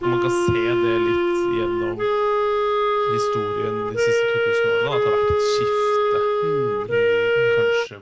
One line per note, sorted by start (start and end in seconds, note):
0.00 1.96 F4
1.96 3.93 G#4
3.93 4.89 A#4
4.89 6.86 G#4
6.88 7.86 A#4